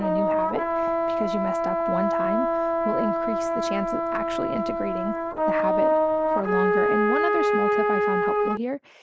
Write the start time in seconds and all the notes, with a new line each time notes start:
0.00 D#4
0.56 E4
5.36 D#4
6.44 G#4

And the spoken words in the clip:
a new habit because you messed up one time will increase the chance of actually integrating the habit for longer. And one other small tip I found helpful here